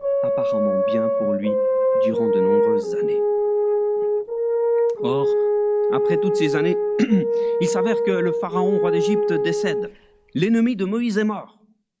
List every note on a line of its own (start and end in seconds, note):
0.00 1.41 C#5
1.42 2.12 C5
2.12 2.83 A#4
2.83 4.24 G#4
4.27 4.96 A#4
4.96 7.08 G#4
7.08 8.49 A#4
8.49 9.90 G#4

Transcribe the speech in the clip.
apparemment bien pour lui durant de nombreuses années. Or, après toutes ces années, il s'avère que le pharaon roi d'Égypte décède. L'ennemi de Moïse est mort.